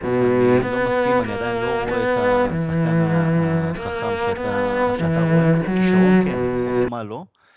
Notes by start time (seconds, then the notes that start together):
0.03 B2
0.62 B3
1.25 A#3
1.89 B3
2.49 E3
3.76 A#3
4.36 B3
4.98 E3
5.66 F#3
6.26 B2